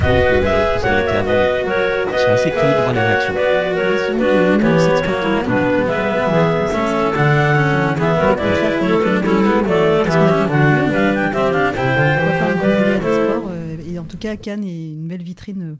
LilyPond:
<<
  \new Staff \with { instrumentName = "clarinet" } { \time 4/4 \tempo 4 = 143 dis''4 e''4 fis''8 e''8 dis''4 | cis''4 dis''4 e''4 fis''4 | d''4 cis''4 b'4 cis''4~ | cis''4 b'4 e''2~ |
e''4 fis''2 e''4 | d''4 cis''8 b'8 a'4 d''4 | e''4 fis''4 f''8 g''8 e''8 f''8 | g''2 d''4 c''4 | }
  \new Staff \with { instrumentName = "clarinet" } { \time 4/4 b'2 cis''4 b'4 | ais'4 b'2 cis''4 | b'4 ais'4 fis'4 g'4 | fis'8 e'8 d'4 b'4 gis'4 |
a'2. gis'8 ais'8 | b'4 a'4 e'4 a'4 | g'4 fis'4 b'4 g'4 | c''2 b'4 a'4 | }
  \new Staff \with { instrumentName = "cello" } { \time 4/4 fis'4 gis'4 fis'2~ | fis'2 gis'4 fis'4~ | fis'2 d'4 b4 | ais4 b2. |
cis'4 d'4 cis'4 b4 | e'4. d'8 cis'8 b8 a4 | b8 cis'8 d'2 c'8 d'8 | e'8 f'8 g'4. f'8 e'4 | }
  \new Staff \with { instrumentName = "double bass" } { \time 4/4 b4 gis4 ais4 b4 | fis4 b4 ais8 gis8 ais4 | b4 fis4 b4 e4 | fis4 b,4 gis4 e4 |
a4 d2 e8 fis8 | gis4 a4 g4 fis4 | e4 d4 g4 c'4 | c8 d8 e8 f8 g4 a4 | }
>>